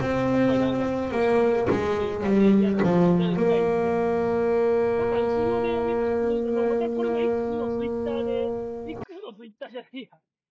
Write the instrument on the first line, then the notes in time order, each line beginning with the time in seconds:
double bass
0.00 C4
1.11 A#3
1.70 G#3
2.23 G3
2.83 F3
3.37 A#3